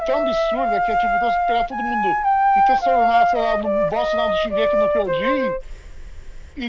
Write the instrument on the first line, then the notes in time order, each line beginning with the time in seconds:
flute
0.00 E5
0.55 F5
1.70 G#5
2.24 G5
2.80 F5
3.34 D#5
3.63 D5
3.93 D#5
4.49 D5
5.06 C5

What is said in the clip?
tão absurda que é tipo pegar todo mundo e transformar, sei lá, no boss final do Shingeki no Kyojin. E